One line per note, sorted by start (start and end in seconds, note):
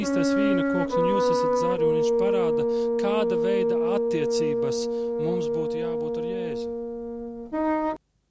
0.00 0.88 C#4
0.89 1.75 B3
1.75 7.49 A#3
7.51 7.95 D#4